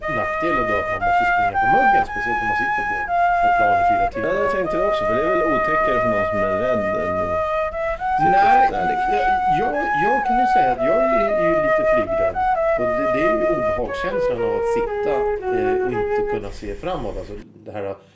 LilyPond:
\new Staff \with { instrumentName = "flute" } { \time 4/4 \tempo 4 = 117 dis''2 f''4 g''4 | gis''2 f''2 | cis''4 dis''2.~ | dis''2. e''8 fis''8 |
g''4 fis''2 gis''4 | fis''4 e''4 dis''4. e''8 | fis''8 e''8 dis''2 cis''8 b'8 | ais'4 gis'4 fis'4 gis'4 | }